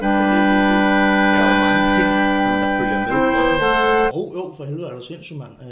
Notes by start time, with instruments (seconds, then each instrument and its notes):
0.00 bassoon G3, clarinet D4, oboe B4, flute G5
3.07 bassoon C4, clarinet E4, oboe C5
3.34 bassoon B3
3.58 bassoon A3, clarinet A4, flute F#5